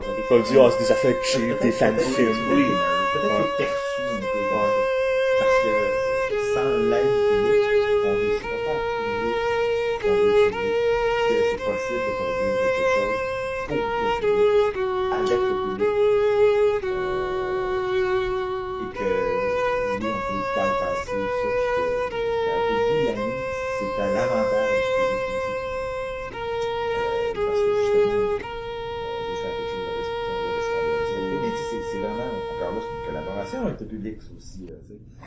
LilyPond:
\new Staff \with { instrumentName = "violin" } { \time 4/4 \tempo 4 = 57 c''2 cis''2 | c''2 gis'2 | ais'4. gis'8 ais'4 c''4~ | c''4 ais'8 gis'8 fis'4 gis'4 |
fis'2 b'4 cis''4 | b'4 ais'4 c''2~ | c''4 ais'4 gis'4 ais'4~ | ais'1 | }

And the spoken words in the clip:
pas. Il faut dire, ah, c'est des affaires cheap, Peut-être- des fan peut-être- peut-être Ouais. perçu un peu comme Ouais. ça. Parce que euh, sans l'aide du public, on réussira pas à prouver ce qu'on veut prouver. Que c'est possible de produire quelque chose pour le public, avec le public. Euh, et que oui, on peut bypasser tout ça, puis que qu'au bout de la ligne, c'est à l'avantage du public aussi. Euh, parce que justement, on, veut faire quelque chose de res- tu sais, on veut, on veut le respecter. Mais tu sais, c'est- c'est vraiment, encore là, c'est une collaboration avec le public ça aussi. Là, tu sais.